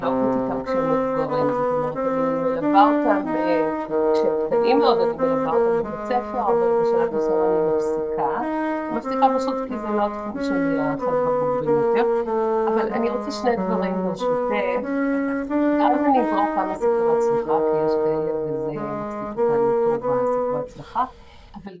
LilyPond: \new Staff \with { instrumentName = "bassoon" } { \time 4/4 \tempo 4 = 93 c4 c'4 b4 c'4 | d'4 dis'4 dis4 ais4 | c'8 ais8 gis4 ais4 dis4~ | dis4 dis'4 c'4 gis4 |
cis'4 b4 ais4 a4 | gis4 fis4 b4 cis'4 | d'4 dis'4 ais4 dis4~ | dis4 gis4 ais4 b4 | }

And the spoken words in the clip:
לא עובדת איתם כשהם מבוגרים, זאת אומרת אני מלווה אותם כשהם קטנים מאוד, אני מלווה אותם בבית ספר, אבל בשלב מסוים אני מפסיקה, מפסיקה פשוט כי זה לא התחום שלי, החבר'ה הבוגרים יותר, אבל אני רוצה שני דברים ברשותך. בטח. גם אני אזרוק כמה סיפורי הצלחה, כי יש כאלה וזה מחזיק אותנו טוב, הסיפורי הצלחה, אבל